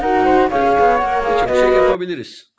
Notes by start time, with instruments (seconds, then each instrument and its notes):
0.00 cello D#4, viola F#4, flute A#4 F#5
0.24 flute C5
0.49 cello C#4, viola G#4, flute C#5 F5
0.79 cello B3
0.97 cello A#3, viola A#4, flute F#5
1.22 viola G#4, flute F5
1.46 cello B3, viola F#4, flute B4 D#5
1.72 cello A#3